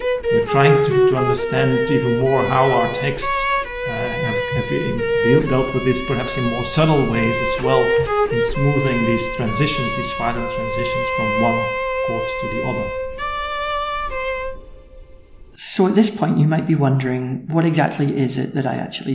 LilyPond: \new Staff \with { instrumentName = "viola" } { \time 4/4 \tempo 4 = 132 b'8 ais'8 gis'4 fis'8 gis'8 ais'4~ | ais'4 b'2 cis''4 | b'2. ais'4 | cis''2.~ cis''8. c''16~ |
c''8. ais'4 gis'8 ais'8 c''4~ c''16~ | c''8. cis''2 c''4~ c''16~ | c''1~ | c''4 d''2 c''4 | }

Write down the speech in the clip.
We're trying to, to understand even more how our texts uh, have, have deal, dealt with this perhaps in more subtle ways as well in smoothing these transitions, these violent transitions from one court to the other. So at this point, you might be wondering, what exactly is it that I actually